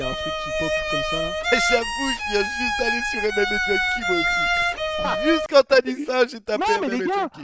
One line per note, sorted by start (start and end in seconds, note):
0.00 1.43 D#5
1.43 1.80 F5
1.81 2.18 A#5
2.18 3.28 G#5
3.28 4.00 F#5
4.00 4.74 F5
4.77 5.46 D#5